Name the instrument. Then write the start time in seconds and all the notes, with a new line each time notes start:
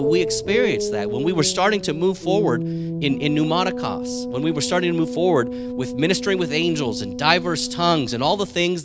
tuba
0.00 A3
0.45 G#3
1.34 F#3
2.22 E3
3.08 B3